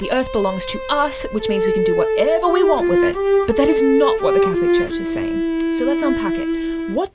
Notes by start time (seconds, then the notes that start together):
0.01 C5
1.39 A4
2.43 G4
2.78 F4
3.13 G4
3.49 A4
4.19 G4
4.53 F4
4.88 E4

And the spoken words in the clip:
the earth belongs to us, which means we can do whatever we want with it. But that is not what the Catholic Church is saying. So let's unpack it. What